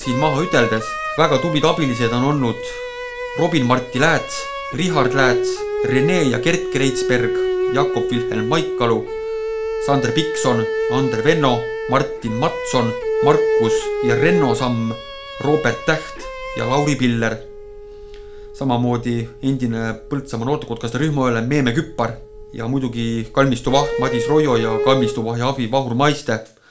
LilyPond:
\new Staff \with { instrumentName = "viola" } { \time 4/4 \tempo 4 = 76 c''8 cis''8 dis''8 c''8 cis''4 b'4~ | b'4 cis''4 fis'4 gis'4 | fis'2.~ fis'8 a'8~ | a'2.~ a'8 b'8~ |
b'8 a'4 gis'4 cis''4.~ | cis''8 c''4 gis'2~ gis'8~ | gis'1~ | gis'2 ais'4 gis'4 | }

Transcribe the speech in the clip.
siin maha üteldes. väga tublid abilised on olnud Robin-Marti Lääts, Richard Lääts, Rene ja Gert Kreitsberg, Jakob Wilhelm Maikalu, Sander Pikson, Ander Venno, Martin Matson, Markus ja Renno Samm, Robert Täht ja Lauri Piller. samamoodi endine Põltsamaa noortekotkase rühmaõelem Meeme Küppar ja muidugi kalmistu vaht Madis Roio ja kalmistu vahja abi Vahur Maiste.